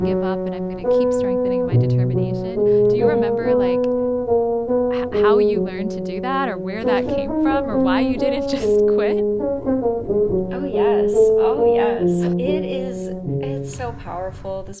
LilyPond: \new Staff \with { instrumentName = "tuba" } { \time 4/4 \tempo 4 = 140 fis2 b2 | b,4 fis4 gis4 ais4 | b2 ais4 b4 | gis4 fis2. |
b8 cis'8 dis'8 cis'8 c'4 cis'4 | gis2 cis'8 c'8 ais8 gis8 | fis4 gis4 a4 ais4 | f4 fis2 cis4 | }